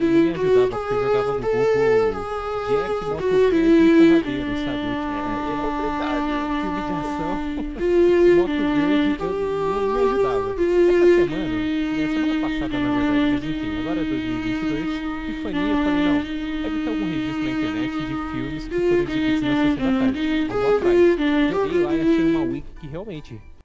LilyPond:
\new Staff \with { instrumentName = "viola" } { \time 4/4 \tempo 4 = 85 e'8 fis'8 gis'4 a'4 gis'4~ | gis'8 fis'8 e'4 d'2~ | d'2. f'4 | d'4 g'2 f'4 |
dis'2 d'4 dis'4~ | dis'2 d'4 dis'4~ | dis'2~ dis'8 f'8 dis'8 d'8 | c'8 dis'8 gis'8 f'8 d'8 g'16 f'16 e'4 | }